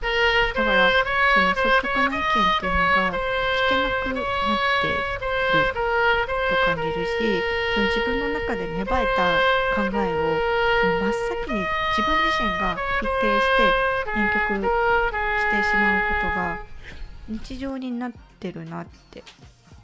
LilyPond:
\new Staff \with { instrumentName = "oboe" } { \time 4/4 \tempo 4 = 115 ais'4 c''4 cis''4 c''8 cis''8 | dis''4 cis''4 c''2 | cis''2 c''4 ais'4 | c''4 ais'2.~ |
ais'4 c''2 ais'4~ | ais'2 dis''2~ | dis''8 cis''8 c''2 gis'4 | ais'4 gis'2. | }